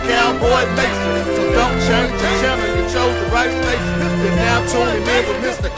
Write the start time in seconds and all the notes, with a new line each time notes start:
0.00 C3 C4 G4 E5
0.19 D3
0.40 E3 G4 C5
0.62 F3
0.83 G3 B4 D5
1.03 F4
1.24 C3 E4 G4 C5
1.64 F3 C4 A4 F5
2.07 G3 G4 A#4 E5
2.47 A3 F4 C5 F5
2.93 A#3 D5 G5
3.32 C4 E4 C5
3.73 F3 F4 A5
4.57 F4
4.82 D#4
4.97 D4 A#4
5.21 C4 C5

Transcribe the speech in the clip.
Cowboy Nation. So don't change your channel, you chose the right station. You're now tuning in with Mr.